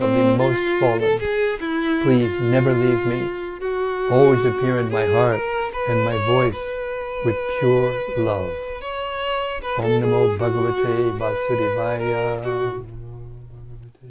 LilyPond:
\new Staff \with { instrumentName = "violin" } { \time 4/4 \tempo 4 = 150 c'4 f'4. a'8 gis'4 | e'4. f'2~ f'8~ | f'4 fis'2.~ | fis'16 gis'4 ais'4 b'4 cis''8.~ |
cis''16 b'2.~ b'8.~ | b'2 cis''2 | b'8 a'8 gis'4 fis'2 | b'2 ais'4 fis'4 | }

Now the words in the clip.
of the most fallen, please never leave me. Always appear in my heart and my voice with pure love. Om Namo Bhagavate Vasudevaya.